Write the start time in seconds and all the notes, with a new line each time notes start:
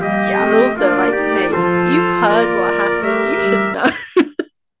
0.00 G3 A#3 G4 D#5
0.36 A3 C4
0.76 A#3 D4 F4 D5
1.11 D#4 G4
1.52 F3 F4 A4 C5
2.26 A#3 A#4 D5
2.99 A3 G4 E5
3.41 G3